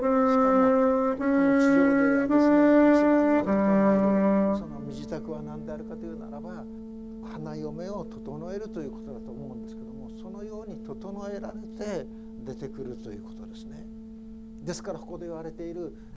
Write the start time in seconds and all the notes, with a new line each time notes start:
0.00 C4
1.19 C#4
2.28 D4
3.45 G3
4.59 A3